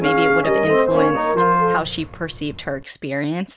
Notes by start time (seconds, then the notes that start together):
0.00 C#4 G#4 F5
0.43 G3 A#4 D#5
0.65 A3 C4 C5
0.91 A#3 C#4 C#5
1.13 D#4 A#4
1.34 F3 F4 C5
1.58 A4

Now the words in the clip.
maybe it would have influenced how she perceived her experience